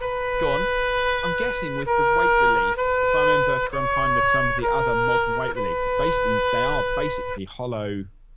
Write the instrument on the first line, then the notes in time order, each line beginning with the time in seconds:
oboe
0.00 B4
1.85 A#4
2.77 B4
3.71 C#5
4.62 A#4
5.55 B4